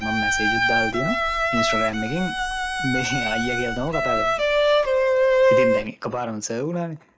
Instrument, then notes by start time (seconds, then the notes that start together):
violin
0.00 G5
0.93 E5
1.93 F#5
3.92 E5
4.38 D5
4.84 C5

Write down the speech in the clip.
ම මැසේජුත් දාල් තියෙන ඉන්ස්ට්‍රගෑම් එකින් මේ අයිය කියල් තම කතා කරන්න. ඉතින් දැන් එක පාරම සවුනාන